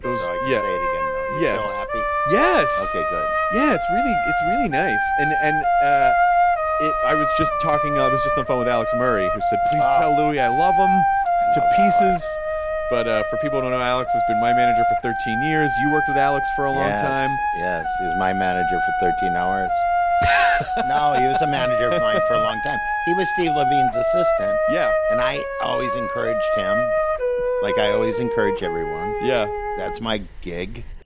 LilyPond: \new Staff \with { instrumentName = "flute" } { \time 4/4 \tempo 4 = 64 c''2 d''4 dis''4 | f''4 g''4 f''4 dis''4 | d''4 dis''4 f''4 g''4 | f''4 dis''2 f''4 |
g''2 gis''4 fis''4~ | fis''4 f''4 fis''4 dis''4 | gis''4 fis''8 e''8 dis''4 cis''4 | dis''4 b'4 ais'8 gis'4. | }